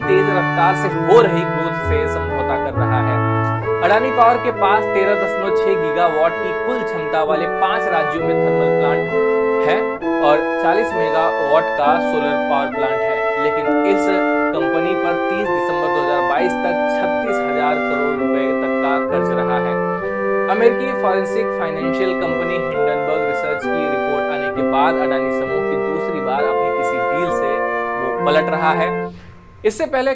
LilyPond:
<<
  \new Staff \with { instrumentName = "trumpet" } { \time 4/4 \tempo 4 = 66 d''4 b'2 a'4 | cis''4 e''4 cis''2 | d''4 e''2 gis''4 | a''4 g''4 e''4 f''4 |
g''4 a''4 g''4 f''4 | e''4 d''2. | e''4 f''4 g''4 e''4~ | e''4 f''4 d''4 c''4 | }
  \new Staff \with { instrumentName = "horn" } { \time 4/4 a'2 gis'4 e'4 | a'4 b'4 a'2~ | a'4 gis'4 a'4 b'4 | cis''4 d''4 e''4 d''4 |
c''2 d''2 | c''2 b'2 | c''2 d''4 c''4 | ais'4 c''4. ais'4 a'8 | }
  \new Staff \with { instrumentName = "trombone" } { \time 4/4 fis'4 e'4. d'8 cis'4 | e'1 | fis'4 b4 c'4 e'4~ | e'4 d'4 a'2 |
g'4 f'4 d'4 g'4~ | g'4 a'4 g'2~ | g'4 a'4 g'2~ | g'4 f'2. | }
  \new Staff \with { instrumentName = "tuba" } { \time 4/4 d4 e4 e,4 a,4 | a4 gis4 a4 gis4 | fis4 e4 a4 e'4 | a4 b4 cis'4 d'4 |
e'4 f'4 b2 | c'4 f4 g2 | c'8 b8 a4 b4 c'4 | g4 a4 ais4 f4 | }
>>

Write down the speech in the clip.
तेज रफ्तार से हो रही ग्रोथ से समझौता कर रहा है। अडानी पावर के पास तेरह दशमलव छह गीगावाट की कुल क्षमता वाले पाँच राज्यों में थर्मल प्लांट है और 40 मेगावाट का सोलर पावर प्लांट है। लेकिन इस कंपनी पर 30 दिसंबर 2022 तक छत्तीस हज़ार करोड़ रुपए तक का कर्ज रहा है। अमेरिकी forensic financial company Hindenburg research की रिपोर्ट आने के बाद अडानी समूह की दूसरी बार अपनी किसी डील से वो पलट रहा है। इससे पहले